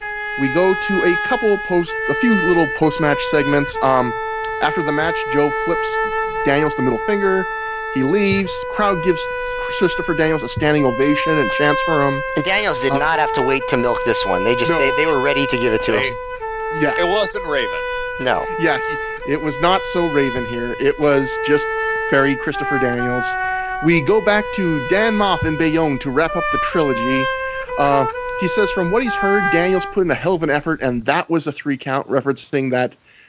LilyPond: \new Staff \with { instrumentName = "oboe" } { \time 4/4 \tempo 4 = 64 gis'2 a'4 b'4 | a'1~ | a'4 b'2~ b'8 c''8~ | c''4. b'8 a'8 b'4.~ |
b'4. a'4 b'4 a'8~ | a'8 b'2 a'4. | g'8 fis'4 b'2~ b'8 | d''8 c''4 b'16 a'16 b'4 g'4 | }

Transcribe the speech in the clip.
we go to a couple post, a few little post match segments. Um, after the match, Joe flips Daniels the middle finger. He leaves. Crowd gives Christopher Daniels a standing ovation and chants for him. And Daniels did um, not have to wait to milk this one. They just no, they, they were ready to give it to him. Yeah, it wasn't Raven. No. Yeah, he, it was not so Raven here. It was just very Christopher Daniels. We go back to Dan Maff and Bayonne to wrap up the trilogy. Uh, he says from what he's heard, Daniels put in a hell of an effort, and that was a three count, referencing that